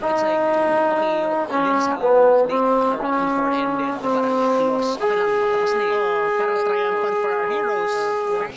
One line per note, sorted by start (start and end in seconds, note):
0.01 1.50 D#4
1.50 2.00 C#4
2.01 2.49 B3
2.49 2.99 C4
3.00 4.00 C#4
4.00 5.00 C4
5.00 8.50 G#4